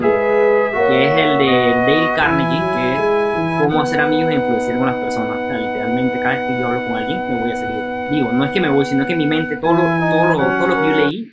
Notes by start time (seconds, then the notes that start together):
0.00 G#3 G#4 B4 E5
0.73 A#3 F#4 C#5
1.46 B3 B4 D#5
2.20 E3 E4 G#5
2.59 F#3
2.96 G#3
3.34 E3
3.69 B3 D#4 F#5
9.62 E3 E4 G#5
9.99 D#4
10.37 F#3 C#4 F#5
10.73 A#4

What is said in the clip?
libro, que es el de Dale Carnegie, que es cómo hacer amigos e influenciar con las personas. O sea, literalmente cada vez que yo hablo con alguien, me voy a ese libro. Digo, no es que me voy, sino que en mi mente, todo lo, todo lo, todo lo que yo leí,